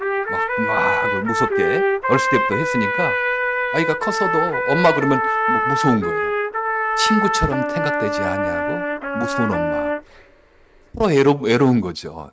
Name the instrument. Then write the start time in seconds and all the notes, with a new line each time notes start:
trumpet
0.00 G4
0.26 A4
0.48 B4
1.25 A4
1.50 G4
2.03 C5
2.51 B4
4.00 A4
4.52 B4
5.00 A4
6.01 G#4
6.53 A4
7.51 D4
9.02 C#4
9.51 D4